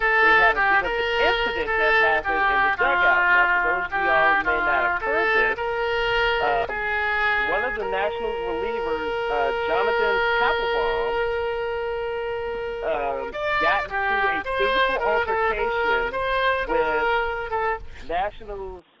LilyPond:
\new Staff \with { instrumentName = "oboe" } { \time 4/4 \tempo 4 = 108 a'4 g'8 ais'4. a'4 | g'4 f'2 g'4 | f'4 a'4 ais'2 | gis'2 ais'2~ |
ais'1~ | ais'1 | d''4 g'4 c''4 ais'8 a'8 | ais'4 c''4 ais'4. a'8 | }